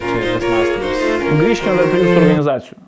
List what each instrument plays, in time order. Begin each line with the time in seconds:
0.00 cello A#2, viola C#4, violin F4 A#4
0.21 viola D#4, violin C5
0.39 cello A#3, viola F4, violin A#4 C#5
0.60 violin G#4
0.80 viola D#4, violin F#4 C5
0.98 cello A3, violin F4
1.18 cello A#3, viola C#4, violin A#4
1.40 viola F4, violin A#4
1.60 cello D#3, viola F#4, violin C5
1.99 cello F3, viola F4, violin A4
2.21 viola D#4